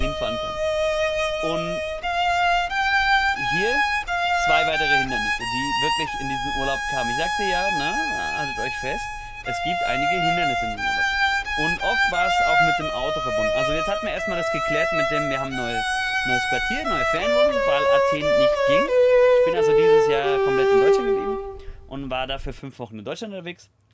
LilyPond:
\new Staff \with { instrumentName = "violin" } { \time 4/4 \tempo 4 = 89 dis''2. f''4 | g''4 gis''4 f''4 g''8 gis''8 | ais''4 gis''2.~ | gis''2 f''2 |
g''4 gis''8 g''8 f''4 dis''4~ | dis''4 e''2 fis''4~ | fis''4 e''8 d''8 cis''4 d''8 cis''8 | b'4 a'4 g'2 | }